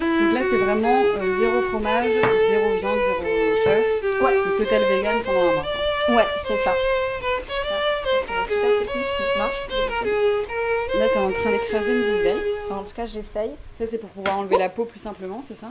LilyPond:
\new Staff \with { instrumentName = "violin" } { \time 4/4 \tempo 4 = 149 e'4 fis'4 gis'4 fis'4~ | fis'8 b'8 a'2 b'4 | a'2 g'4. c''8~ | c''8 ais'8 c''4 d''2 |
c''2 b'8 cis''8 d''4 | c''8 ais'8 gis'4 cis''2 | c''8 ais'8 gis'4 ais'4 c''4 | ais'4 gis'2. | }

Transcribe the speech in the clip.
Donc là, c'est vraiment euh, zéro fromage, zéro viande, zéro œuf. Ouais. Donc total vegan pendant un mois, quoi. Ouais, c'est ça. Ah, ça, c'est la super technique qui marche d'habitude. Là, t'es en train d'écraser une gousse d'ail. Enfin, en tout cas, j'essaye. Ça, c'est pour pouvoir enlever la peau plus simplement, c'est ça?